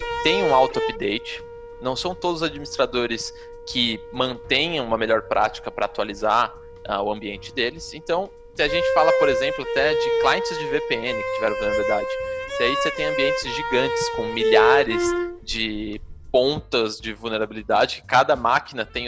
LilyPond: \new Staff \with { instrumentName = "violin" } { \time 4/4 \tempo 4 = 125 ais'4. a'8 ais'2~ | ais'1~ | ais'1~ | ais'1~ |
ais'2 c''2 | ais'2. c''4~ | c''2 cis''4 c''4 | ais'2 a'4 f'4 | }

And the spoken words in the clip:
têm um auto-update, não são todos os administradores que mantenham uma melhor prática para atualizar uh, o ambiente deles. Então, se a gente fala, por exemplo, até de clientes de VPN que tiveram vulnerabilidade, se aí você tem ambientes gigantes com milhares de pontas de vulnerabilidade, cada máquina tem